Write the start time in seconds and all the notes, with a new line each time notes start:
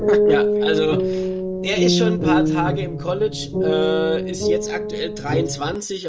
0.00 G#3
0.90 F#3
1.75 F3
2.21 D#3
2.65 C#3
3.53 F#3
4.40 G#3
5.29 C#3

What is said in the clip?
ja, also der ist schon ein paar Tage im College, äh, ist jetzt aktuell 23.